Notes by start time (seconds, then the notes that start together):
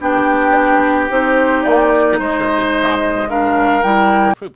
0.00 B3 D4 G4 G5
1.09 C4 D#4 C5
1.62 A#3 D5
2.19 G#3 C5 D#5
3.27 D4 A#4 F5
3.82 G3 E4 G5